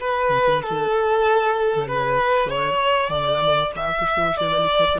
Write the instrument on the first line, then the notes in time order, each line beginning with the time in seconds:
violin
0.00 B4
0.62 A4
1.87 B4
2.49 C#5
3.09 D5
3.76 E5
4.36 D5